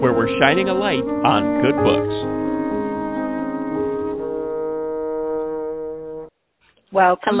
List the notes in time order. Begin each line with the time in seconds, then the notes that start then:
0.00 C4
1.05 D4
2.06 D#4
4.17 D#3